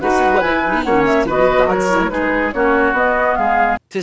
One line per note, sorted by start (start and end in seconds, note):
0.00 0.42 D#4
0.00 0.42 F#4
0.00 0.85 B4
0.00 0.40 F#5
0.40 0.84 E4
0.40 0.64 E4
0.40 0.82 G#5
0.65 0.85 D#4
0.83 1.27 A#3
0.83 1.27 C#4
0.83 1.26 C#5
0.83 1.03 F#5
1.06 1.27 E5
1.26 1.68 B3
1.26 1.89 F#4
1.26 1.68 B4
1.26 1.70 D#5
1.68 2.10 F#3
1.68 2.10 A#4
1.68 2.09 C#5
1.89 2.09 E4
2.09 2.53 G#3
2.09 2.51 D#4
2.09 2.54 G#4
2.09 2.51 B4
2.52 2.92 A#3
2.52 2.94 C#4
2.52 3.38 F#4
2.52 2.94 C#5
2.92 3.34 B3
2.92 3.77 B3
2.92 3.35 D#5
3.35 3.77 G#3
3.35 3.77 G#4
3.35 3.77 F5